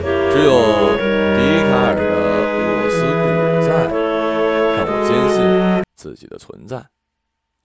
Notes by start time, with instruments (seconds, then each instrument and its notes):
0.00 cello A#3, horn E4, clarinet G4 C#5
0.49 cello G#3, clarinet G#4
0.98 cello G3, horn D#4, clarinet A#4
1.95 cello G#3, clarinet G#4 B4
2.92 cello E3, horn E4
3.90 cello A3, clarinet A4 C#5
4.85 cello G#3, horn F#4, clarinet D#5
5.35 cello F#3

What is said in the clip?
只有笛卡尔的“我思故我在”，让我坚信自己的存在。